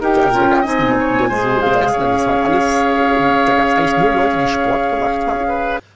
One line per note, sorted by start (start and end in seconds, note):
0.00 0.32 D#4
0.00 0.32 G4
0.00 0.61 A#4
0.00 0.64 G5
0.32 0.66 C#4
0.32 0.64 F4
0.61 1.30 C4
0.61 1.28 D#4
0.61 0.93 D#5
0.61 1.61 G#5
0.99 1.28 C#5
1.28 1.94 G#3
1.28 5.80 G#4
1.28 1.92 C5
1.61 5.80 F5
1.92 5.80 C#4
1.92 5.46 C#5
5.48 5.80 B4